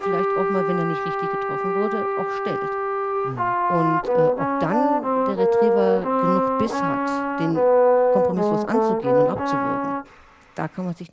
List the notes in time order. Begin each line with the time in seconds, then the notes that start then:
0.00 G4
3.37 F4
4.05 B3
4.36 C#4
4.69 D4
5.02 C4
5.35 A#3
6.03 C4
6.71 C#4
7.53 B3
8.34 G#3
8.70 A3
9.02 B3
9.38 C#4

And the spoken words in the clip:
vielleicht auch mal, wenn er nicht richtig getroffen wurde, auch stellt. Mhm. Und äh, ob dann der Retriever genug Biss hat, den kompromisslos anzugehen und abzuwürgen, da kann man sich